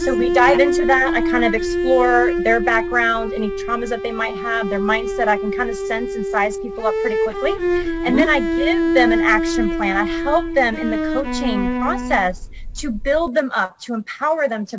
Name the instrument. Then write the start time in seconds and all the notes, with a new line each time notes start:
viola
0.00 F4
1.04 E4
1.57 F4
3.14 G4
6.79 A4
7.32 G4
7.58 F4
7.84 E4
10.72 D#4
11.23 B3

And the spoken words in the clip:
So we dive yeah. into that. I kind of explore their background, any traumas that they might have, their mindset. I can kind of sense and size people up pretty quickly. And mm-hmm. then I give them an action plan. I help them in the coaching process to build them up, to empower them, to